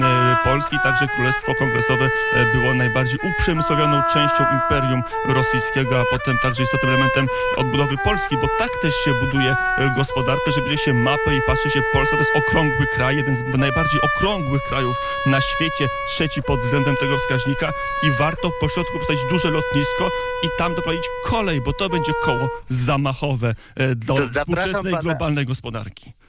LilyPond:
\new Staff \with { instrumentName = "oboe" } { \time 4/4 \tempo 4 = 85 e'4 fis'8 gis'8 a'2~ | a'8 gis'8 e'2~ e'16 a'8.~ | a'16 b'8 d''8 c''4 b'8 a'8 g'8 a'16~ | a'16 b'4 fis'4 b'4 a'8.~ |
a'2.~ a'16 d''8.~ | d''16 cis''2. b'8.~ | b'4 cis''4 b'2~ | b'2. ais'4 | }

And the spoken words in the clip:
Polski. Także Królestwo Kongresowe e, było najbardziej uprzemysłowioną częścią imperium rosyjskiego, a potem także istotnym elementem odbudowy Polski, bo tak też się buduje gospodarkę, że bierze się mapę i patrzy się, Polska to jest okrągły kraj, jeden z najbardziej okrągłych krajów na świecie, trzeci pod względem tego wskaźnika i warto po środku postawić duże lotnisko i tam doprowadzić kolej, bo to będzie koło zamachowe e, do współczesnej pana, globalnej gospodarki.